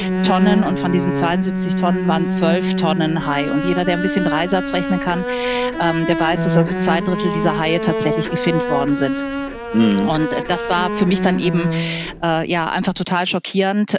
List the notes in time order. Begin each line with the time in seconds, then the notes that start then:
0.00 F#3
0.67 C#3
1.32 F#3
3.20 C#4
3.82 D4
4.44 C#4
5.10 B3
5.72 E4
6.34 E3
6.70 F#3
6.98 G#3
7.62 A3
8.28 B3
8.88 C#4
9.51 A#3
10.15 B3
10.46 A#3
10.76 G#3
11.11 F#3
11.41 E3